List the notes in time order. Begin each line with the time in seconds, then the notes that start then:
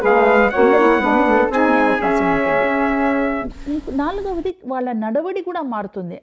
0.00 G#3 G#4 B4 F5
0.50 A#3 F#4 C#5 F#5
0.77 E4
0.98 B3 D4 B4
1.28 A4
1.50 C4 D#4 G#4 G#5
1.99 C#4 E5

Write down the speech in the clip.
పిల్లలకి ఇవన్నీ నేర్చుకునే అవకాశం ఉంటుంది. నాలుగవది వాళ్ళ నడవడి కూడా మారుతుంది.